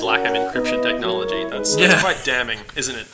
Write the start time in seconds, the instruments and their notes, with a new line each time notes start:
0.00 horn C#4 A#4, tuba F#4, flute F#5
0.52 tuba B3, horn D#4 B4, flute D#5
0.79 horn E4
1.00 tuba F#3, horn F#4 A#4, flute C#5
1.29 horn E4
1.51 tuba G#3, horn D#4 G#4, flute B4